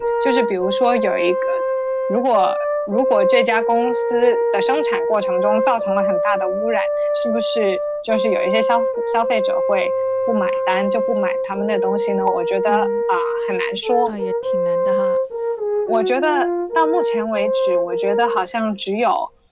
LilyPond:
\new Staff \with { instrumentName = "horn" } { \time 4/4 \tempo 4 = 104 ais'4 c''2. | d''4 c''4 ais'2~ | ais'4 c''4 d''2~ | d''2 c''4. ais'8 |
c''1 | ais'1 | a'8 ais'8 c''4. ais'8 gis'8 fis'8 | f'4 ais'4 c''4 ais'4 | }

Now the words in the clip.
就是比如说有一个，如果如果这家公司的生产过程中造成了很大的污染，是不是？就是有一些消消费者会不买单，就不买他们的东西呢。我觉得啊，很难说啊，也挺难的哈。我觉得到目前为止，我觉得好像只有